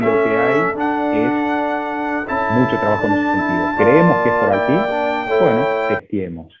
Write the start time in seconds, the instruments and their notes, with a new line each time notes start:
0.00 tuba A3, trombone C#4, horn A4, trumpet E5
0.74 tuba D4, trombone D4, trumpet F#5
2.27 tuba C#4, trombone E4, trumpet A5
3.00 trombone D4, tuba D4
3.37 trombone E4
3.75 tuba A#3, trombone F4, horn D5
4.51 trombone E4, trumpet G5
4.89 trombone D4
5.26 tuba A3, trombone E4, horn C#5